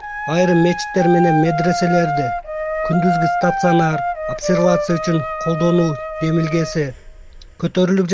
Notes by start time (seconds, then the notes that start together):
0.00 G#5
0.98 G5
1.44 F5
2.44 D#5
2.92 F5
3.41 G5
3.91 F5
4.14 D#5
4.41 D5
4.86 D#5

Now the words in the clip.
айрым мечиттер менен медреселерди күндүзгү стационар обсервация үчүн колдонуу демилгеси көтөрүлүп